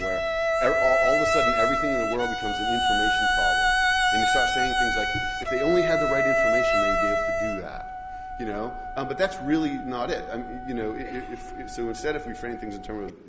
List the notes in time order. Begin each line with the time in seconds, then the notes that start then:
0.00 E5
2.17 F#5
5.44 E5
7.62 F#5